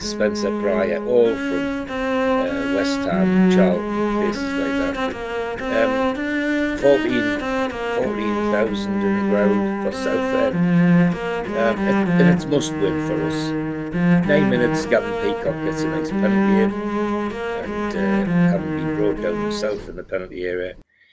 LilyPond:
\new Staff \with { instrumentName = "cello" } { \time 4/4 \tempo 4 = 97 gis2 cis'4 c'4 | cis'4 fis4 gis4 cis'4 | c'16 ais8. c'4 d'4 dis'8 d'8 | c'8 ais8 gis4 g2 |
c'4 f4 ais8 gis8 g8 f8 | dis2~ dis8 f8 g8 dis8 | ais4 dis4 g4 gis4 | ais8 gis8 g8 f8 dis4 gis4 | }